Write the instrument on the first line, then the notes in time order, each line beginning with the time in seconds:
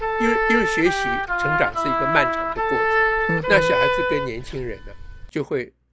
oboe
0.00 A4
0.84 G4
1.27 F4
1.74 E4
2.56 A4
3.43 B4